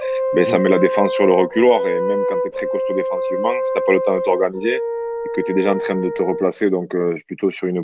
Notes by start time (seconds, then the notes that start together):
0.00 C5
1.51 B4
2.52 C5
4.53 A#4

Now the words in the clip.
ben, ça mm. met la défense sur le reculoir. Et même quand tu es très costaud défensivement, si tu n'as pas le temps de t'organiser et que tu es déjà en train de te replacer, donc euh, plutôt sur une